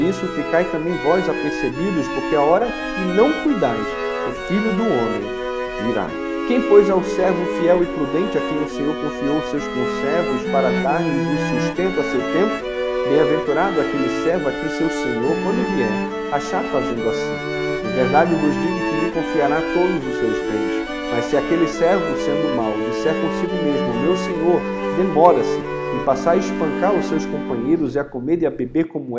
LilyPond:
<<
  \new Staff \with { instrumentName = "violin" } { \time 4/4 \tempo 4 = 69 e''4 fis''8 gis''8 a''4 gis''8 fis''8 | e''4 fis''8 e''8 dis''4 cis''4 | b'4 cis''4 dis''4 e''4 | fis''8 gis''4 fis''8 e''8 d''4 e''8~ |
e''8 fis''4 a''4 e''4 fis''8~ | fis''8 g''8 a''4 g''4 fis''4~ | fis''4 e''8 d''8 cis''4 d''8 cis''8 | b'4 a'8 b'8 g'2 | }
  \new Staff \with { instrumentName = "violin" } { \time 4/4 b'2 cis''4 dis''4 | cis''2 b'4 gis'4~ | gis'4 fis'2 gis'4 | a'8 b'4 cis''4 b'4 a'8~ |
a'2.~ a'8 d''8~ | d''4. cis''8 b'4 a'4 | d''8 cis''8 b'4 a'2~ | a'8 g'4 fis'8 d'2 | }
  \new Staff \with { instrumentName = "viola" } { \time 4/4 gis'4 fis'4 e'4 dis'4 | gis'4 fis'2 e'4 | dis'4 cis'4 b2~ | b8 e'8 d'8 cis'4 fis'4 e'8~ |
e'8 d'2~ d'8 cis'8 a8 | fis'8 g'8 e'4 d'8 e'8 fis'8 e'8 | d'4 e'2 d'4~ | d'2 b2 | }
  \new Staff \with { instrumentName = "cello" } { \time 4/4 e'4 dis'4 cis'4 c'4 | cis'8 b8 ais4 b4 cis'4 | gis4 ais4 b4 gis4 | fis8 e4 a4 b4 cis'8~ |
cis'8 d'4 fis8 g8 a4 d8~ | d8 fis8 g8 a8 b8 cis'8 d'8 cis'8 | b8 a8 gis4 a8 g8 fis4 | g4 d4 g2 | }
>>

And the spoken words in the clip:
isso, ficai também vós apercebidos, porque a hora que não cuidais, o filho do homem virá. Quem, pois, é o servo fiel e prudente a quem o Senhor confiou os seus conservos para dar-lhes o sustento a seu tempo? Bem-aventurado aquele servo a quem seu Senhor, quando vier, achar fazendo assim. Em verdade vos digo que lhe confiará todos os seus bens. Mas se aquele servo, sendo mau, disser consigo mesmo: Meu senhor, demora-se, e passar a espancar os seus companheiros e a comer e a beber como